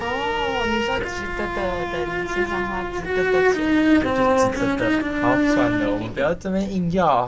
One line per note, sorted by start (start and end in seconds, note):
0.00 1.00 A#4
1.03 3.03 F4
3.05 3.53 F#4
3.53 4.03 D#4
4.04 4.54 C4
4.55 4.79 C#4
4.79 5.01 D#4
5.01 6.01 D4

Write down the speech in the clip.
哦，你说值得的人身上花值得的钱，对，就是值得的。好，算了，我们不要这边硬要。